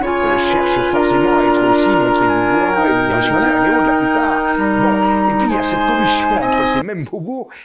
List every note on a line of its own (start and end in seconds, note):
0.00 0.91 C#3
0.00 2.76 F4
0.00 0.47 C#5
0.00 0.96 G#5
0.49 0.93 B4
0.92 2.74 D4
0.92 5.48 A#4
0.92 2.28 A#5
2.28 2.73 G#5
2.73 4.57 D#4
2.73 6.82 D#4
2.73 4.55 G5
4.57 5.48 G3
4.57 5.48 A#5
5.48 6.40 G#3
5.48 6.41 C5
5.48 6.82 G#5
6.41 6.82 C4
6.41 6.82 D#5